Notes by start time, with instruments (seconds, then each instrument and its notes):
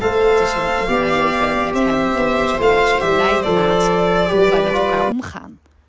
0.00 tuba A3, trombone A4, viola C5, violin F5
0.87 tuba B3, trombone G4, viola D5
1.73 tuba C4, viola C5, violin E5
2.15 tuba B3
2.58 tuba A3, trombone F4, violin F5
3.00 tuba G3, trombone G4, violin E5
3.42 tuba F3, trombone A4, violin D5
4.27 tuba G3, trombone G4, viola B4
4.72 trombone F4